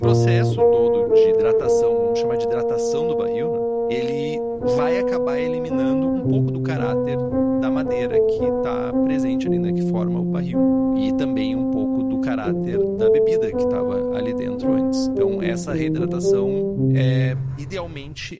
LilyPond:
\new Staff \with { instrumentName = "tuba" } { \time 4/4 \tempo 4 = 111 ais,4 ais4 a4 ais4~ | ais1~ | ais8 b2 c'4 c8~ | c8 b4 c'4 b8 a8 b8~ |
b8 c'4 f2 c'8~ | c'2. f8 g8 | a4 b2 c'4 | g8 f8 dis8 f8 g4 c4 | }